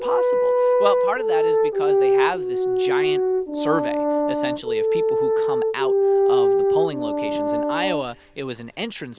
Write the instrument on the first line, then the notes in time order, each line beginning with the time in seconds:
horn
0.00 B4
1.15 A4
1.72 G4
2.32 F#4
3.46 D4
4.63 A4
5.76 G4
6.90 D4